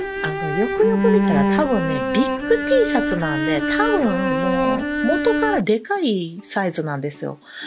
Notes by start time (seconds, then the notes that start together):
0.00 G4
0.82 G3
1.62 C4
2.39 D4
3.20 D#4
3.59 D4
4.04 C4
4.79 D4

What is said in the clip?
あの、よくよく見たら多分ね、ビッグ T シャツなんで、多分もう元からでかいサイズなんですよ。